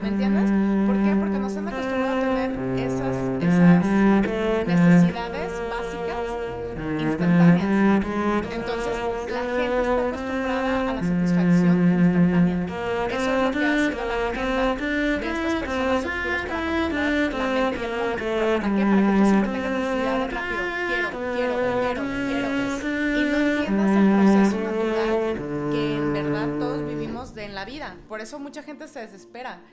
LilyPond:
\new Staff \with { instrumentName = "cello" } { \time 4/4 \tempo 4 = 71 g2 c'4 c4 | f8 g8 a8 f8 ais2 | dis8 f8 g8 gis8 ais4 b4 | c'4 f2 ais8 c'8 |
d'8 ais8 c'8 d'8 e'8 c'8 f'8 e'8 | d'8 c'8 ais8 a8 g4 c'4 | f'4 b4 cis'4 d'4 | g4 a4 d2 | }